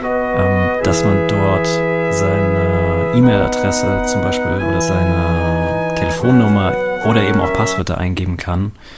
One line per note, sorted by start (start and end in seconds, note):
0.00 0.80 B3
0.00 0.78 F#4
0.00 7.00 B4
0.00 0.81 D#5
0.78 3.21 E3
0.78 3.18 G#4
0.78 3.21 E5
3.21 4.59 B3
3.21 4.60 D#4
3.21 4.58 F#5
4.58 6.19 E3
4.58 5.37 E4
4.58 6.18 G#5
5.37 6.17 D#4
6.20 7.80 F#3
6.20 6.60 C#4
6.20 7.42 F#5
6.60 7.00 B3
7.00 7.80 C#4
7.00 7.80 A#4
7.42 7.80 E5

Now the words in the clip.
ähm, dass man dort seine E-Mail-Adresse zum Beispiel oder seine Telefonnummer oder eben auch Passwörter eingeben kann,